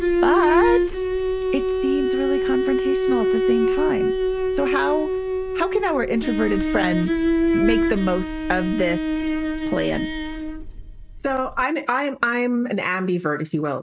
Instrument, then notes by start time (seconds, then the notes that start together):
viola
0.00 F4
0.93 F#4
6.22 D#4
7.06 E4
7.95 D#4